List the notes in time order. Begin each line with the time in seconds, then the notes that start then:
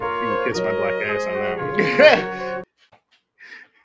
0.00 A#3 F4 A#4 C#5
0.26 C5
0.51 F#3 A#4 C#5 D#5
1.04 G#3 G#4 C5
1.34 F#4
1.56 C#3 F4 G#4 C#5
2.13 F#3 F#4 A#4
2.37 C5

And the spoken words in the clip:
You can kiss my black ass on that one.